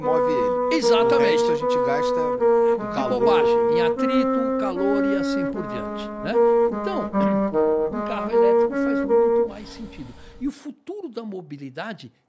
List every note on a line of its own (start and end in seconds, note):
0.00 0.79 B3
0.81 1.59 A#3
1.59 2.38 B3
2.39 2.77 A#3
2.77 3.16 G#3
3.18 3.95 A#3
3.95 4.74 C4
4.74 5.53 C#4
5.53 6.32 G#3
6.32 6.70 A#3
6.70 7.09 G#3
7.12 7.51 G3
7.51 7.90 D#3
7.91 8.30 G#3
8.30 8.68 A#3
8.68 9.07 C#4
9.07 9.46 A#3